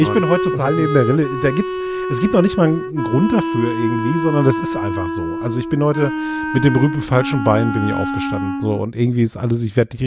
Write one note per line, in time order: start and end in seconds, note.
0.00 0.57 F#4
0.60 1.19 G#4
1.19 2.93 F#4
2.93 5.87 E4
5.89 7.07 D#4
7.07 8.81 C#4